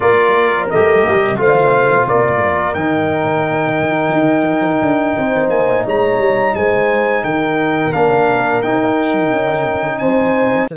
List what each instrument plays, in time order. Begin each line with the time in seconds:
0.00 tuba A#3, trombone F4, horn A#4, trumpet D5
0.70 tuba A3, trombone G4, trumpet D#5
1.06 tuba G3
1.36 tuba A3, trombone F4, horn C5, trumpet F5
2.08 tuba A#3, horn A#4, trumpet D5
2.73 tuba D#3, trombone D#4, trumpet G5
4.12 tuba D#4
4.81 tuba D4
5.17 tuba C4, horn C5
5.49 tuba A#3, trumpet G#5
5.85 tuba G#3, horn C#5, trumpet A#5
6.18 tuba G3
6.54 tuba G#3, horn C5, trumpet G#5
7.24 tuba D#3, horn A#4, trumpet G5
7.92 tuba A#3, trombone D4, trumpet F5
8.62 tuba D#4, trombone D#4, trumpet G5
9.32 tuba C#4
9.98 tuba C4, horn C5, trumpet G#5